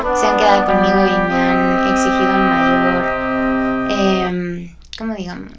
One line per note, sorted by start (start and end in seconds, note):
0.00 0.63 B3
0.00 1.27 B3
0.00 0.66 D4
0.00 1.29 D5
0.66 1.29 G3
0.66 4.30 G4
1.27 4.27 C4
1.27 2.56 C4
1.27 4.29 D#5
2.56 4.29 C3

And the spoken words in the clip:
se han quedado conmigo y me han exigido un mayor, em, ¿cómo digamos?